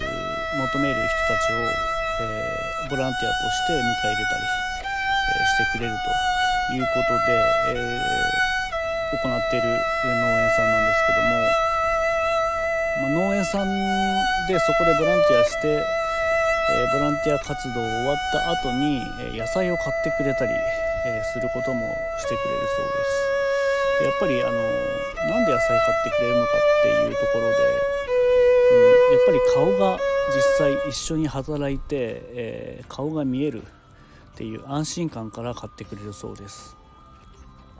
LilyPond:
\new Staff \with { instrumentName = "violin" } { \time 4/4 \tempo 4 = 62 e''2. fis''4~ | fis''4 g''4 fis''4 e''4 | fis''4 e''2.~ | e''2 fis''4 e''8 d''8 |
e''2 fis''2 | e''2. cis''4~ | cis''2 e''4 d''4 | cis''4 b'2 cis''4 | }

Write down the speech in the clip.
求める人たちを、えー、ボランティアとして迎え入れたり、えー、してくれるということで、え行っている農園さんなんですけども、まあ、農園さんでそこでボランティアして、え、ボランティア活動終わった後に、え、野菜を買ってくれたり、え、することもしてくれるそうです。でやっぱりあのなんで野菜買ってくれるのかっていうところで、うん、やっぱり顔が実際一緒に働いて、え顔が見えるっていう安心感から買ってくれるそうです。